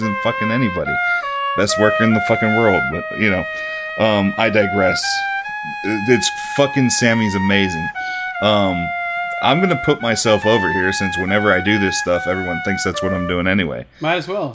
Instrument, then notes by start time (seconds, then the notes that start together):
trumpet
0.01 C5
0.84 F5
1.21 C#5
1.68 D#5
2.09 F5
2.92 D#5
4.59 F5
5.02 G5
5.43 G#5
7.09 A#5
7.50 G#5
7.94 F#5
8.33 F5
9.99 F#5
10.24 G#5
10.41 A5
10.82 G#5
11.27 F#5
11.65 G#5
12.12 F#5
12.93 D5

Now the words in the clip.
than fucking anybody. Best worker in the fucking world, but you know, um, I digress. It's fucking Sammy's amazing. Um, I'm gonna put myself over here since whenever I do this stuff, everyone thinks that's what I'm doing anyway. Might as well.